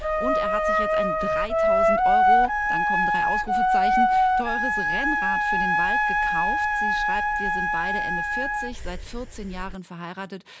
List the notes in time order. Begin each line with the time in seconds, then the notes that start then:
0.00 D#5
1.48 E5
1.97 F#5
2.46 G#5
3.45 F#5
4.44 G#5